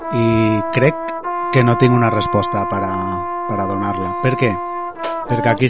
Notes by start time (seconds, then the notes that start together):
0.00 E4
1.23 F4
4.95 E4
5.27 D4